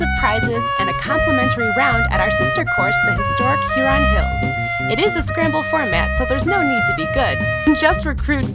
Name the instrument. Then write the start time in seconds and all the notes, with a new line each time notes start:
trumpet
0.00 F#5
0.53 C#5
1.07 D#5
1.58 F5
2.12 D#5
2.66 F5
3.17 C#5
3.68 D#5
4.19 F5
5.27 D#5
6.46 F5
6.97 D#5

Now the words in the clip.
of prizes, and a complimentary round at our sister course, the historic Huron Hills. It is a scramble format, so there's no need to be good. Just recruit